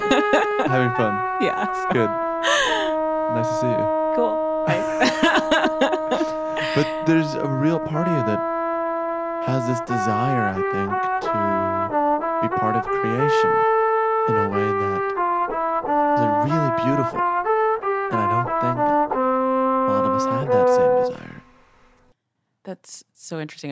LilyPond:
\new Staff \with { instrumentName = "trombone" } { \time 4/4 \tempo 4 = 91 gis'4 fis'2 e'4 | dis'1~ | dis'1 | e'2. fis'4 |
g'8 fis'8 e'4 d'8 e'8 fis'8 g'8 | a'2 g'4 f'8 e'8 | d'4 e'4 f'8 a'8 g'8 f'8 | e'8 d'8 c'2 b4 | }